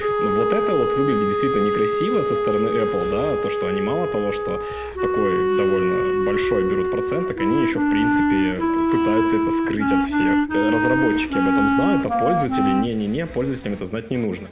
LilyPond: \new Staff \with { instrumentName = "clarinet" } { \time 4/4 \tempo 4 = 149 gis'1~ | gis'1~ | gis'1~ | gis'16 fis'2.~ fis'8.~ |
fis'2~ fis'16 e'4 d'8.~ | d'4~ d'16 e'2~ e'8.~ | e'16 cis'8. d'4 dis'2 | cis'2 ais4 c'4 | }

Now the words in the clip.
Вот это вот выглядит действительно некрасиво со стороны Apple, да, то, что они мало того, что такой довольно большой которой берут процент, так они еще, в принципе, пытаются это скрыть от всех. Разработчики об этом знают, а пользователи не-не-не, пользователям это знать не нужно.